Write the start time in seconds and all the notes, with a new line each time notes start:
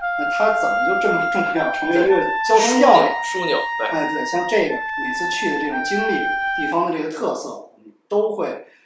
0.00 F5
1.55 G5
2.07 A5
2.59 A#5
4.68 A5
5.71 G5